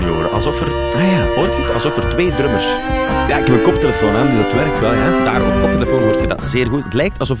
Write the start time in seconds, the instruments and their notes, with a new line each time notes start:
0.00 cello A#3, viola F4, violin D5 A#5
2.29 cello B3, viola D4, violin G5
2.78 cello C4, viola D#4, violin C5
3.06 violin A#4
3.29 cello C#4, viola E4, violin A4
3.79 viola D4, cello D4, violin F5
4.33 cello B3, violin G4
4.80 viola C4, cello C4, violin E5
5.31 cello G3, viola B3, violin D5
5.82 cello C3, viola E4, violin C5